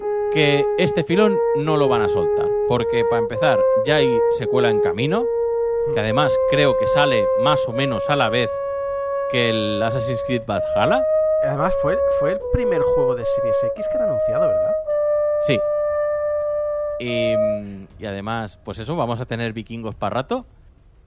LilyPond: \new Staff \with { instrumentName = "horn" } { \time 4/4 \tempo 4 = 109 gis'2 ais'4 gis'4~ | gis'4 ais'4 c''4 ais'4 | gis'4 ais'2 c''4~ | c''2 cis''2~ |
cis''2. dis''4~ | dis''4 cis''4. b'4. | cis''4 dis''2 d''4~ | d''2. dis''4 | }